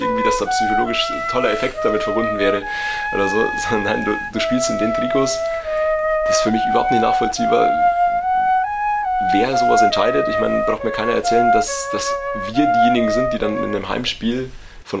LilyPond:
\new Staff \with { instrumentName = "flute" } { \time 4/4 \tempo 4 = 139 b'4 fis''4 e''2 | dis''2 gis''2~ | gis''2 e''2~ | e''4 dis''2 fis''4~ |
fis''4 f''2 fis''4 | gis''4 fis''4 f''4 dis''4~ | dis''4 cis''4 f''4 cis''4~ | cis''4 f''4 dis''4 cis''4 | }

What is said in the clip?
irgendwie, dass da psychologisch toller Effekt damit verbunden wäre oder so, sondern nein, du, du spielst in den Trikots. Das ist für mich überhaupt nicht nachvollziehbar, wer sowas entscheidet. Ich meine, braucht mir keiner erzählen, dass, dass wir diejenigen sind, die dann in einem Heimspiel von